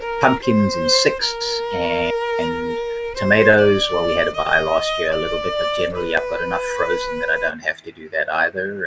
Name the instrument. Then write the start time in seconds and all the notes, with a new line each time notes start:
violin
0.00 A#4
0.41 C5
1.19 A#4
3.14 C5
3.58 D5
4.33 D#5
5.11 D5
5.95 B4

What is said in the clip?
pumpkins in six, and, and tomatoes. Well, we had to buy last year a little bit, but generally I've got enough frozen that I don't have to do that either.